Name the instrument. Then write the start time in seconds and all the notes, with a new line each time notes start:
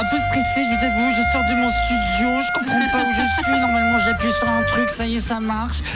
trumpet
0.00 F5
2.67 G5
3.42 F5
4.18 D5